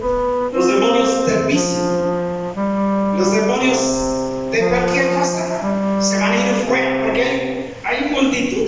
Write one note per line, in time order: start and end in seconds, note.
0.00 0.51 B3
0.51 1.53 C4
1.53 2.54 F3
2.55 3.56 G3
3.57 4.59 C3
4.59 5.60 F3
5.61 6.62 G3
6.65 7.66 C3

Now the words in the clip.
los demonios del vicio, los demonios de cualquier cosa, se van a ir fuera, porque hay, multitud